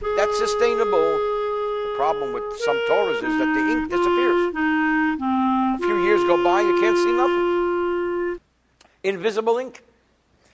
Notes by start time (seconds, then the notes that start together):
0.01 G#4
2.59 A#4
3.22 D#4
3.89 F4
4.52 D#4
5.17 C4
5.78 F4